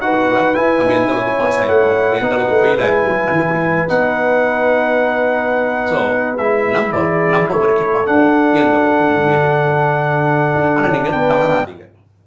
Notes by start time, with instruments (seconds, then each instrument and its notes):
0.00 tuba D#4, trombone F#4, horn B4, trumpet F#5
0.54 trombone E4, tuba E4, trumpet G#5
0.85 tuba D#4
1.10 tuba C#4, horn C#5
1.40 tuba B3
1.67 tuba A3, trumpet F#5
2.20 tuba B3, trombone D#4, horn B4
2.49 tuba A3
2.77 tuba G#3, trombone E4, trumpet G#5
3.04 tuba F#3
3.31 tuba E3
3.88 tuba B3, trombone D#4, trumpet F#5
6.37 tuba G#3, trombone E4, trumpet E5
6.92 tuba E3, horn G#4, trumpet D5
7.51 tuba A3, horn A4, trumpet C#5
8.05 trombone D4, tuba D4, trumpet F#5
9.15 tuba D3
10.55 tuba D4
10.85 tuba C#4
11.11 tuba B3, horn B4, trumpet G5